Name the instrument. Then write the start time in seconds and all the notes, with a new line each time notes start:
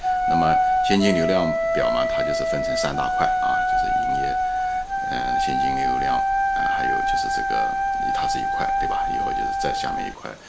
flute
0.00 F#5
0.99 E5
2.90 F#5
4.83 G5